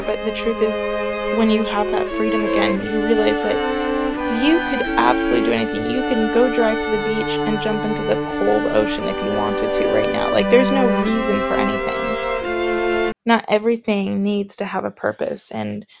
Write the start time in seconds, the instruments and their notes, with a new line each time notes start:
0.00 cello G#3, viola G#4, violin C5 D#5
1.74 viola F#4
2.06 cello A3, viola E4, violin C#5
2.43 violin C5
2.74 cello D4, viola D4
2.81 violin A4 F#5
3.44 cello C4
4.15 cello B3, violin B4 G5
4.83 cello C#4, viola E4, violin A4
5.54 cello D4, viola D4, violin F#5
6.93 cello D3
8.30 cello D4
8.98 cello B3, violin G4 D5
10.37 cello G3, viola G4, violin B4
11.03 cello C4, violin C5 E5
11.74 cello A#3
12.42 cello A3, viola F4, violin F5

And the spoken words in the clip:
But the truth is, when you have that freedom again, you realize that you could absolutely do anything. You can go drive to the beach and jump into the cold ocean if you wanted to right now. Like, there's no reason for anything. Not everything needs to have a purpose, and